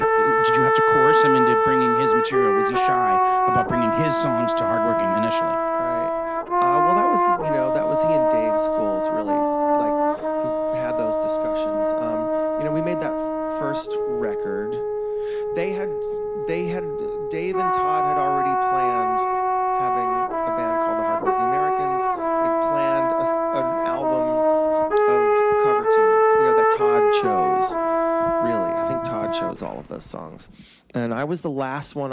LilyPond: \new Staff \with { instrumentName = "trombone" } { \time 4/4 \tempo 4 = 65 a'2~ a'8 g'8 fis'4 | e'2. f'4 | dis'2 d'4 dis'4~ | dis'2. gis'4~ |
gis'2. fis'4~ | fis'2 e'4 fis'4 | e'2 dis'4 gis'4 | a'4 gis'8 fis'8 e'2 | }